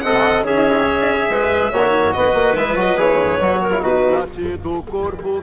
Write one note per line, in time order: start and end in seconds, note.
0.00 0.43 C4
0.00 0.45 A4
0.00 0.44 D#5
0.00 0.42 F#5
0.43 1.27 C#4
0.43 1.72 G#4
0.43 1.29 C#5
0.43 2.12 E5
1.29 1.71 G#3
1.29 1.71 B4
1.71 2.14 A#3
1.71 2.57 F#4
1.71 2.13 C#5
2.12 2.33 B3
2.12 3.62 B4
2.12 2.54 D#5
2.33 2.54 A#3
2.54 2.76 G#3
2.54 2.76 E4
2.54 2.76 E5
2.76 2.96 F#3
2.76 2.97 F#4
2.76 2.99 D#5
2.96 3.38 E3
2.96 3.39 G#4
2.96 3.83 C#5
3.40 3.81 F#3
3.40 3.71 F#4
3.62 3.81 A#4
3.71 3.81 E4
3.81 4.23 B2
3.81 4.23 D#4
3.81 4.23 F#4
3.81 4.25 B4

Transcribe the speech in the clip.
calma, olhe o respeito, trate do corpo